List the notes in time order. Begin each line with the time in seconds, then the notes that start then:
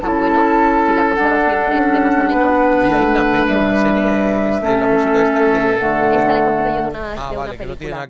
0.00 C#4 E4 A4 A5
1.14 D4 F#5
1.73 C#4
2.30 B3 B4
2.88 A3
3.47 G3 E5
4.61 A3 C#4 A4
5.76 D3 A3 F#5